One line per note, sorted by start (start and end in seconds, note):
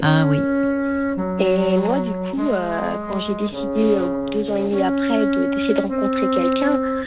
0.00 1.16 C#4
1.16 2.34 F#3
2.36 3.51 G#3
3.51 4.68 C#3
4.70 5.88 C#4
5.88 7.05 C4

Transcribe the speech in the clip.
Ah oui, Et moi, du coup, euh, quand j'ai décidé euh, deux ans et demi après de- d'essayer de, rencontrer quelqu'un,